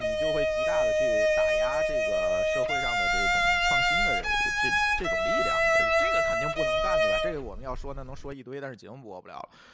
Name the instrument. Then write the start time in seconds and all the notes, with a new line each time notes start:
violin
0.00 D#5
2.68 F5
4.23 G#5
5.03 E5
6.55 D#5